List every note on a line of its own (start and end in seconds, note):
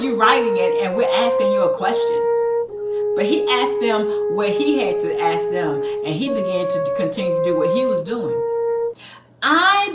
0.00 0.90 A#4
0.90 1.78 C5
1.78 2.67 A#4
2.68 6.24 G#4
6.24 7.13 C#5
7.15 8.05 C5
8.06 8.93 A#4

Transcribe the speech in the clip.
you writing it and we're asking you a question? But he asked them what he had to ask them, and he began to continue to do what he was doing. I